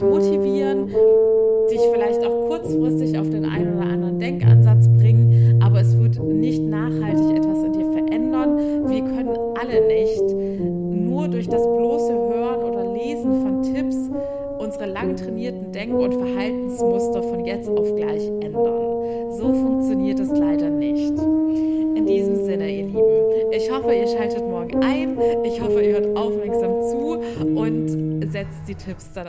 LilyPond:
\new Staff \with { instrumentName = "tuba" } { \time 4/4 \tempo 4 = 68 g4 a4 ais4 dis4 | f4 ais,2 dis4 | dis'4. d'8 c'8 ais8 a8 g8 | f4 ais2 c'4 |
cis'4 fis4 b4 ais4 | gis4 ais4 c'4 d'4 | dis'4 g4 a4 ais4 | c'8 ais8 gis4 ais4 dis4 | }